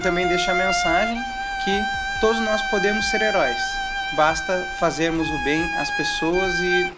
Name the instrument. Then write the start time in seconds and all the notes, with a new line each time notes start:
violin
0.00 F5
1.14 G5
5.18 G#5
6.32 G5